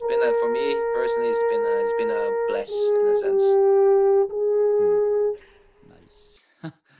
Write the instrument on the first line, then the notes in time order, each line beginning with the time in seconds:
horn
0.00 A#4
2.68 G#4
3.21 G4
4.29 G#4